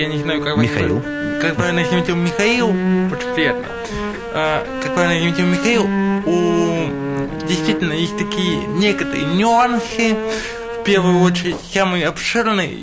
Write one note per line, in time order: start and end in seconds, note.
0.00 1.03 D3
1.03 1.54 D4
1.54 2.06 B3
2.08 2.59 A#3
2.59 3.10 F#3
3.10 3.62 B3
3.66 3.88 A#3
3.88 4.14 G#3
4.16 4.66 A#3
4.66 5.18 C4
5.21 5.72 C#4
5.72 6.22 G3
6.22 6.74 G#3
6.76 7.29 C#3
7.29 7.81 D#3
7.81 8.86 G#3
8.86 9.38 C#4
9.38 9.89 A#3
9.89 10.41 A3
10.42 10.94 A#3
10.94 11.46 F3